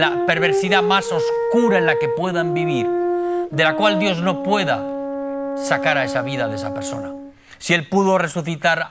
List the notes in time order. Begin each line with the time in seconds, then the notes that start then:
0.00 F4
0.34 G4
0.64 G#4
0.96 A#4
2.25 F4
3.50 D#4
4.16 C#4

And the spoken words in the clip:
la perversidad más oscura en la que puedan vivir, de la cual Dios no pueda sacar a esa vida de esa persona. Si Él pudo resucitar